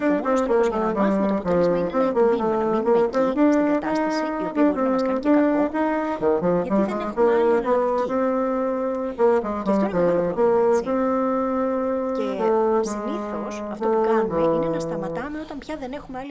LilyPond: \new Staff \with { instrumentName = "bassoon" } { \time 4/4 \tempo 4 = 126 d'8 c'8 ais8 a8 g4 f4 | c'8 ais8 a4 ais8 c'8 d'4 | dis'4. d'8 c'4 d'4 | dis'4 dis8 f8 g8 gis8 ais4 |
b4 c'2~ c'16 ais8 gis16~ | gis16 g8 f4 ais4 c'4~ c'16~ | c'2 a4 gis4~ | gis4 a4 e2 | }